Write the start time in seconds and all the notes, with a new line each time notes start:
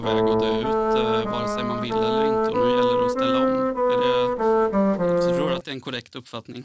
0.02 A2
0.62 A3
1.23 G#3
1.89 A3
2.52 B3
3.14 C4
3.74 B3
4.38 A3
4.71 G3
4.97 F3